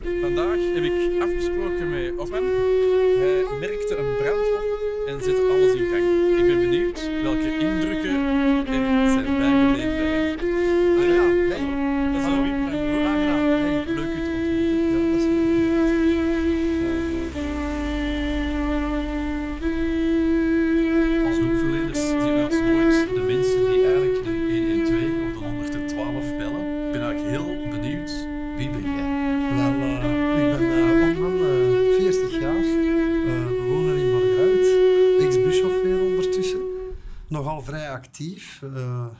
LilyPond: \new Staff \with { instrumentName = "viola" } { \time 4/4 \tempo 4 = 52 f'2 fis'4 gis'4~ | gis'8 fis'8 f'4 dis'4 cis'8 c'8 | cis'8 dis'8 f'4 cis'4 d'4 | e'2. d'4~ |
d'4 e'2 d'8 e'8 | fis'4 e'4 d'2~ | d'4 cis'4 d'8 e'8 fis'4 | e'4 fis'2. | }